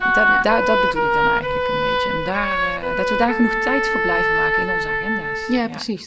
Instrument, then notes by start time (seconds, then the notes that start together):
oboe
0.00 F#4
0.47 B4
0.95 A#4
1.42 B4
2.32 C#5
2.81 B4
3.28 A4